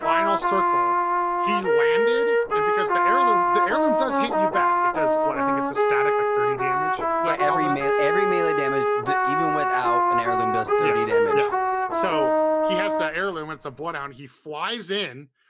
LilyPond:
\new Staff \with { instrumentName = "trombone" } { \time 4/4 \tempo 4 = 146 e'4 f'2. | ais'2 gis'4 f'4~ | f'4 dis'4 cis'8 dis'8 f'4 | dis'4 cis'4 gis'2 |
fis'4 e'4 fis'4 gis'4~ | gis'2 fis'2 | f'4 fis'4 gis'4 ais'8 gis'8 | fis'4 e'8 dis'2~ dis'8 | }